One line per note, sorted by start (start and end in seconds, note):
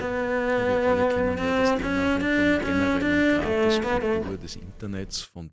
0.00 1.37 B3
1.37 1.78 C4
1.82 2.20 C#4
2.20 2.61 D4
2.63 3.01 C#4
3.01 3.41 D4
3.44 3.82 A3
3.82 4.01 B3
4.01 4.21 A3